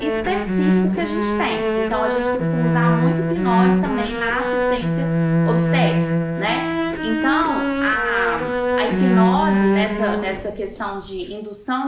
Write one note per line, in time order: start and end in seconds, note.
0.00 0.24 A3
0.27 0.46 G#3
0.46 0.94 F#3
0.99 1.46 G#3
1.46 1.91 A3
1.91 2.39 B3
2.39 3.35 E3
3.35 3.83 F#3
3.86 4.08 G#3
4.08 4.32 A#3
4.32 4.80 B3
4.81 6.46 E3
6.46 6.94 E4
6.96 7.44 D#4
7.46 7.92 C#4
7.92 8.39 A#3
8.39 8.87 B3
8.90 9.37 F#3
9.37 9.85 G3
9.85 10.33 G#3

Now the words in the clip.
específico que a gente tem. Então a gente costuma usar muito hipnose também na assistência obstétrica né? Então, a, a hipnose nessa, nessa questão de indução